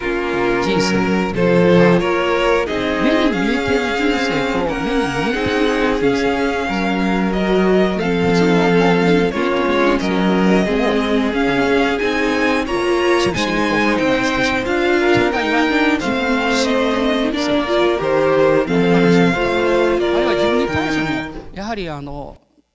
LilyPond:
<<
  \new Staff \with { instrumentName = "violin" } { \time 4/4 \tempo 4 = 90 ais'2 c''4 cis''4 | dis''4 f''2 fis''4~ | fis''4 f''2 dis''4 | f''2 cis''4 dis''4~ |
dis''4 f''4 gis''4 ais''4 | gis''4 g''4 f''4 g''4 | f''4 dis''4 d''4 c''4 | f''2 d''4 g''4 | }
  \new Staff \with { instrumentName = "violin" } { \time 4/4 f'4 ais'4 a'4 ais'4 | gis'2. ais'4 | gis'2 ais'2 | a'2 f'4 ais'4 |
gis'2. cis''4 | c''2~ c''8 ais'4. | c''2 ais'2 | a'4 c''4 ais'2 | }
  \new Staff \with { instrumentName = "viola" } { \time 4/4 cis'2 f'2 | dis'4 cis'2. | dis'4 cis'2 fis'4 | c'2 cis'2 |
c'4 cis'4 dis'4 f'4 | dis'2 f'4 dis'8 d'8 | c'2 d'8 f'8 g'4 | c'4 f'2 dis'4 | }
  \new Staff \with { instrumentName = "cello" } { \time 4/4 ais4 fis4 f4 ais4 | c'4 cis'4 c'4 ais4 | c'4 cis'4 fis2 | f2 ais8 gis8 fis4 |
gis4 cis'4 c'4 ais4 | gis4 c'4 d'4 dis'4 | a2 ais4 dis4 | f4 a4 ais4 dis4 | }
>>